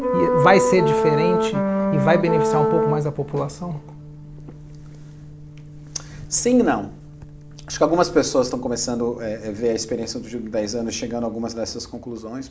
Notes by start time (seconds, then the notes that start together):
0.00 B3
0.75 A3
1.51 G3
2.25 A3
2.98 D3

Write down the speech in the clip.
vai ser diferente e vai beneficiar um pouco mais a população? Sim não. Acho que algumas pessoas estão começando é, a é, ver a experiência do de 10 anos chegando a algumas dessas conclusões.